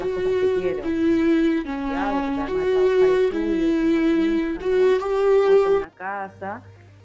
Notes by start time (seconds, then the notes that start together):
0.00 F#4
0.83 E4
1.65 C#4
2.47 F#4
3.32 E4
4.61 F#4
4.99 G4